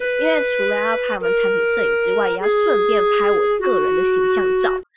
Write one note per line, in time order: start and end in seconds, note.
0.00 1.20 B4
1.20 2.40 A#4
2.40 3.59 G#4
3.59 4.79 F#4